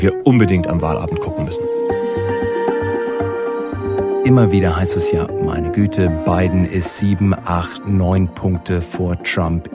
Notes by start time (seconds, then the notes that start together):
0.00 F#4
0.30 F4
0.54 D#4
0.77 A#4
1.03 G#4
1.26 D#4
1.47 A#4
3.78 G4
4.79 G#4
5.28 G4
5.52 F4
5.77 D#4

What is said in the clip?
wir unbedingt am Wahlabend gucken müssen. Immer wieder heißt es ja, meine Güte, Biden ist sieben, acht, neun Punkte vor Trump